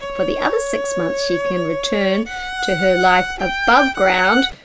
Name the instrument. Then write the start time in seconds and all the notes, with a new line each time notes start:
violin
0.00 C#5
2.25 F#5
3.40 G5
3.94 F#5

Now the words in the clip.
for the other six months, she can return to her life above ground